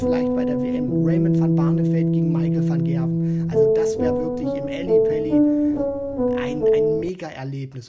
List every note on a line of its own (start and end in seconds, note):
0.00 0.87 B3
0.87 3.52 E3
3.52 3.96 A3
3.98 4.42 B3
4.42 4.86 C#4
4.87 5.29 A3
5.29 5.74 D4
5.76 6.16 C#4
6.16 6.60 B3
6.60 7.04 A3